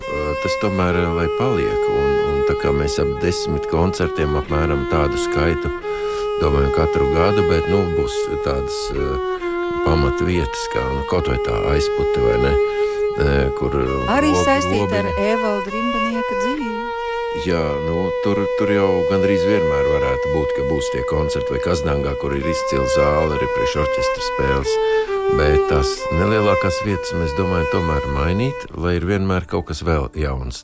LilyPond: \new Staff \with { instrumentName = "violin" } { \time 4/4 \tempo 4 = 67 c''4 gis'2.~ | gis'8 fis'8 f'4. gis'4.~ | gis'2 fis'8 f'4 ais'8~ | ais'8 gis'2. cis''8~ |
cis''8 b'4 cis''8 b'8 ais'4 b'8~ | b'1~ | b'4 c''4 b'8 c''8 b'8 a'8 | g'4 c''4 b'2 | }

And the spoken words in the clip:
Ā, Tas tomēr ā, lai paliek. Un, un tā kā mēs ap desmit koncertiem apmēram tādu skaitu domājam katru gadu, bet nu, būs tādas pamatvietas, kā nu, kaut vai tā aizpute vai ne. Kur Arī saistīta ar lobiņa. Evalda Rimbenieka dzīvi. Jā, nu, tur, tur jau gandrīz vienmēr varētu būt, ka būs tie koncerti vai Kazdangā, kur ir izcila zāle, arī priekšorķestra spēles. Bet tās nelielākās vietas mēs domājam tomēr mainīt, lai ir vienmēr kaut kas vēl jauns